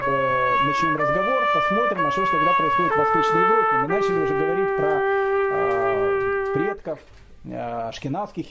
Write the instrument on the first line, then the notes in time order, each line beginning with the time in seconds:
trumpet
0.00 C#5
0.98 D5
1.96 C#5
2.90 A4
3.88 G4